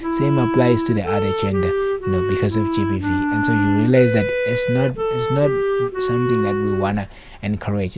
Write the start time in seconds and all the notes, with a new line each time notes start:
0.00 E4
1.03 A4
1.51 G4
1.99 F#4
2.48 E4
2.99 D4
3.92 B4
4.95 A4
5.41 G4
5.92 F#4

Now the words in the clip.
Same applies to the other gender, you know, because of GBV. And so you realize that it's not it's not something that we wanna encourage.